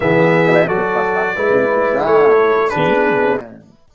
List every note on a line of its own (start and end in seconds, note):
0.00 0.68 E3
0.00 0.66 B3
0.00 0.66 G#4
0.00 0.68 E5
0.66 1.36 F#3
0.66 1.36 F#4
0.66 1.35 A4
0.66 2.04 D5
1.35 2.04 G#3
1.35 2.70 E4
1.35 2.03 B4
2.04 2.73 A3
2.04 2.72 A4
2.04 2.69 C#5
2.69 3.38 D4
2.69 3.41 G#4
2.69 3.37 B4
2.76 3.41 B3